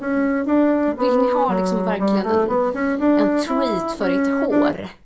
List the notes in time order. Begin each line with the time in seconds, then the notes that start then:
0.00 C#4
0.45 D4
0.97 B3
1.47 F#3
1.98 G3
2.23 A3
2.47 B3
2.73 C#4
2.98 D4
3.46 E4
3.99 C#4
4.49 D4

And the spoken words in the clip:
vill ni ha liksom verkligen en, en treat för ert hår